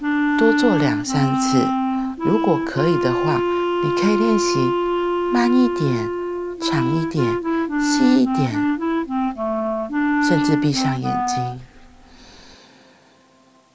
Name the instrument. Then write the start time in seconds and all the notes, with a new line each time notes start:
clarinet
0.00 D4
1.06 C4
2.17 E4
2.74 F4
6.58 E4
7.15 F4
7.41 E4
7.67 D4
8.21 C4
8.50 D4
8.77 E4
9.06 C4
9.35 A3
9.89 D4
10.70 C4
11.00 B3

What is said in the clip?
多做两三次。如果可以的话，你可以练习慢一点、长一点、细一点，甚至闭上眼睛，